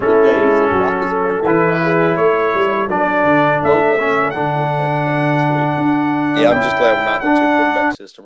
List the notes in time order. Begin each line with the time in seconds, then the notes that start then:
0.00 A3 C#4 E4 A4
0.34 G#3
0.70 F#3 F#4
1.08 A4
1.45 E3 E4 B4
1.82 G#4
2.16 A3 A4 C#5
2.54 G3
2.87 F#3 D4 D5
3.24 D3
3.62 A3 E5
3.99 C#4
4.30 D3 D4 F#5
5.77 D4
6.50 C#4 E4 G5
7.20 D4 F#5